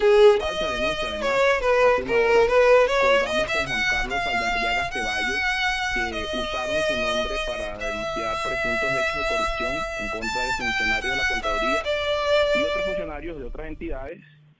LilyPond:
\new Staff \with { instrumentName = "violin" } { \time 4/4 \tempo 4 = 147 gis'4 dis''2 cis''4 | b'4 ais'4 b'4 cis''4 | dis''8 e''8 fis''4 f''2 | fis''2. dis''4~ |
dis''2. e''4~ | e''1~ | e''4 a''4 g''4 fis''4 | e''4 d''2. | }